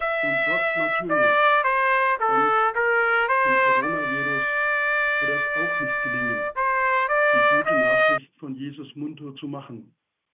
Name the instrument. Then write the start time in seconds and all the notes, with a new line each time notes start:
trumpet
0.00 E5
1.09 D5
1.63 C5
2.19 A4
2.74 A#4
3.28 C5
3.82 D5
6.55 C5
7.08 D5
7.65 D#5